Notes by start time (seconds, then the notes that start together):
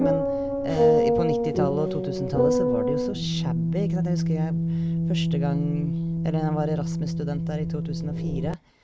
0.00 C#4
0.76 A#3
1.55 F#3
2.34 B3
3.10 E3